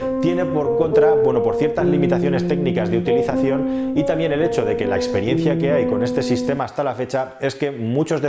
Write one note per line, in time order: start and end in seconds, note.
0.00 0.64 C4
0.64 0.86 A#3
0.91 1.33 A3
1.33 1.76 A#3
1.78 3.05 F3
3.05 3.27 A#3
3.30 3.95 C4
3.95 4.39 C#4
4.40 4.81 A#3
4.81 5.25 B3
5.27 5.69 E3
5.69 6.56 B3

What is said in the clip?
tiene por contra, bueno, por ciertas limitaciones técnicas de utilización y también el hecho de que la experiencia que hay con este sistema hasta la fecha es que muchos de